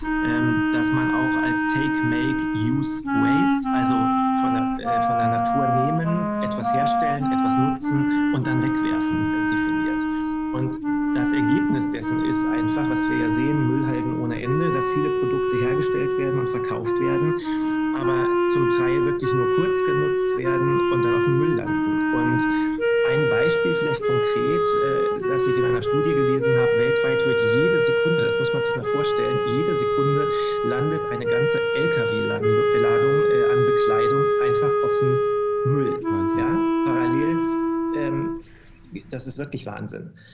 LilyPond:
\new Staff \with { instrumentName = "clarinet" } { \time 4/4 \tempo 4 = 50 dis'2~ dis'8 cis'8 c'4 | ais4 gis8 ais8 c'8 d'8 dis'4~ | dis'4 d'4 dis'2 | fis'2 f'8 dis'8 f'4 |
fis'4 f'4 dis'4 ais'4 | gis'4 fis'8 gis'8 ais'2 | gis'2 ais'4 gis'4~ | gis'2 e'2 | }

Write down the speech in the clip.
ähm, dass man auch als Take, Make, Use, Waste, also von der, äh, von der Natur nehmen, etwas herstellen, etwas nutzen und dann wegwerfen, definiert. Und das Ergebnis dessen ist einfach, was wir ja sehen, Müllhalden ohne Ende, dass viele Produkte hergestellt werden und verkauft werden, aber zum Teil wirklich nur kurz genutzt werden und dann auf dem Müll landen. Und ein Beispiel vielleicht konkret, äh, das ich in einer Studie gelesen habe, weltweit wird jede Sekunde, das muss man sich mal vorstellen, jede Sekunde landet eine ganze Lkw-Ladung äh, an Bekleidung einfach auf dem Müll. Wahnsinn. Ja, parallel ähm, das ist wirklich Wahnsinn.